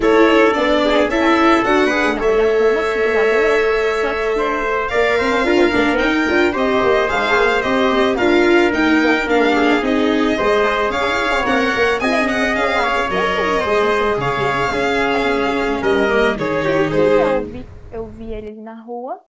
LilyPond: <<
  \new Staff \with { instrumentName = "violin" } { \time 4/4 \tempo 4 = 110 cis''4 d''4 e''4 fis''4 | e''1~ | e''4 f''2 g''4 | dis''4 f''4 dis''4 f''4 |
g''4 f''4 dis''2 | f''4 fis''4 gis''8 fis''8 f''4 | dis''2 f''2~ | f''4 dis''4 cis''4 c''4 | }
  \new Staff \with { instrumentName = "trumpet" } { \time 4/4 a'4. gis'8 a'4. b'8 | cis''1 | c''4 d''8 c''8 ais'2 | c''2. ais'4~ |
ais'4. gis'4. c''4 | cis''2 dis''4. cis''8~ | cis''4 c''4 cis''4 gis'4~ | gis'4 ais'4 gis'8 g'8 gis'4 | }
  \new Staff \with { instrumentName = "viola" } { \time 4/4 e'4 d'4 e'4 fis'8 gis'8 | a'1~ | a'4 ais'4 f'8 d'8 dis'8 f'8 | g'4 gis'4 g'4 f'4 |
dis'4 d'4 dis'4 gis'4~ | gis'4 ais'4 gis'2 | ais'4 gis'2 cis'4~ | cis'4. ais8 dis'2 | }
  \new Staff \with { instrumentName = "tuba" } { \time 4/4 a4 b4 cis'4 d'4 | a1~ | a4 ais8 c'8 d'8 ais8 dis'8 d'8 | c'8 ais8 gis8 ais8 c'4 d'4 |
dis'4 ais4 c'4 gis4 | cis'4 c'8 ais8 c'4 cis'4 | fis4 gis4 cis4 cis'4~ | cis'4 g4 dis4 gis4 | }
>>